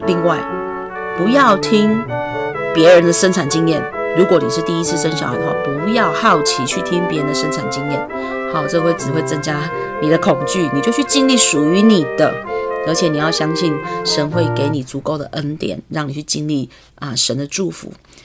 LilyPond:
<<
  \new Staff \with { instrumentName = "trumpet" } { \time 4/4 \tempo 4 = 130 a'2 d''4. e''8~ | e''8 fis''4 e''8 d''8 cis''4. | d''8 e''4 cis''4 fis''4 d''8~ | d''8 e''4 c''4 d''4 e''8~ |
e''8 f''4 e''4 d''4 c''8~ | c''2~ c''8 d''4. | c''4 d''4 dis''4 f''8 dis''8 | d''4 c''2 ais'4 | }
  \new Staff \with { instrumentName = "horn" } { \time 4/4 e'4 fis'4 a'2~ | a'8 d''8 cis''8 b'4 a'4.~ | a'8 b'4 a'2 gis'8 | a'8 b'4 a'4 g'4.~ |
g'8 a'4 g'8 c''4 b'8 g'8~ | g'8 a'8 ais'8 c''4. ais'4 | c''4 ais'2 c''4~ | c''8 ais'4. a'4 f'4 | }
  \new Staff \with { instrumentName = "trombone" } { \time 4/4 cis'2 fis'4. e'8~ | e'8 d'4 e'2 fis'8~ | fis'8 e'2 d'8 cis'8 b8~ | b8 e'4. f'8 e'8 d'8 c'8~ |
c'4 d'8 e'16 f'16 g'4 f'8 e'8~ | e'8 f'2.~ f'8~ | f'2 g'4 f'4~ | f'8 g'16 gis'16 g'4 f'8 dis'8 d'4 | }
  \new Staff \with { instrumentName = "tuba" } { \time 4/4 a4 fis4. e8 d4 | cis8 b,8 a8 gis4 a4 gis8 | fis8 gis4 a4 d4 e8 | fis8 gis4 a4 b4 c'8~ |
c'8 a8 b8 c'4 g4 c8~ | c8 f8 g8 a8 f8 ais4. | a4 ais8 a8 g4 a4 | ais4 dis4 f4 ais,4 | }
>>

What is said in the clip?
另外，不要听。别人的生产经验，如果你是第一次生小孩的话，不要好奇去听别人的生产经验，好，这会只会增加你的恐惧，你就去经历属于你的，而且你要相信神会给你足够的恩典，让你去经历啊神的祝福，